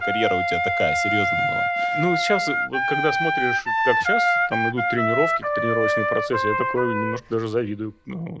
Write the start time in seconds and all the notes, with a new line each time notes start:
0.00 F5
2.72 G5
3.65 A5
4.04 F5
4.50 G5
4.77 F5
4.96 E5
5.42 D5
6.32 C5
6.76 B4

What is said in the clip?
карьера у тебя такая серьезная была. Ну, сейчас, когда смотришь, как сейчас там идут тренировки, тренировочные процессы, я такое немножко даже завидую ну,